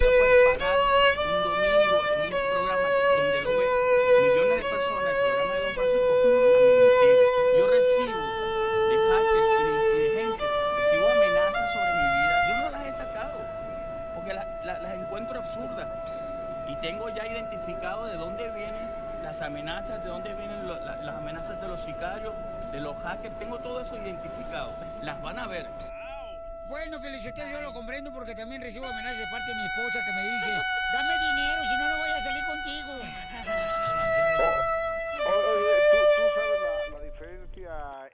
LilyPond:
\new Staff \with { instrumentName = "violin" } { \time 4/4 \tempo 4 = 52 b'8 cis''8 d''4 cis''4 b'4 | cis''4 b'2 a'4~ | a'4 d''4 f''4 e''4~ | e''1~ |
e''1~ | e''1~ | e''4 fis''2.~ | fis''4 e''4. d''4. | }